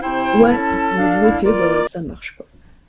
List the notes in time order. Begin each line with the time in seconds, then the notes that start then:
0.00 C3 E4 C5 G5
0.46 C#4 A4 A5
0.94 D4 F5
1.21 E4
1.43 A#3 F4 D5